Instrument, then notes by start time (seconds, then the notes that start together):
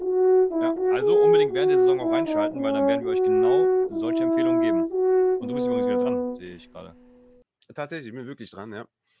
horn
0.00 F#4
0.50 E4
0.76 F#4
0.98 G#4
1.49 F#4
2.00 E4
2.25 D#4
2.53 C#4
3.01 F#4
3.91 E4
4.90 F#4
5.40 B3